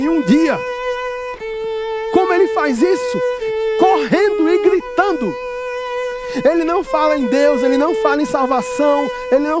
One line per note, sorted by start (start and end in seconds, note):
0.00 1.36 B4
1.39 2.75 A4
2.77 3.39 B4
3.39 4.07 A4
4.11 4.79 G#4
4.79 6.83 B4
6.85 7.19 C5
7.19 7.86 B4
7.86 8.19 A4
8.19 9.55 B4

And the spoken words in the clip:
em um dia. Como ele faz isso? Correndo e gritando. Ele não fala em Deus, ele não fala em salvação, ele não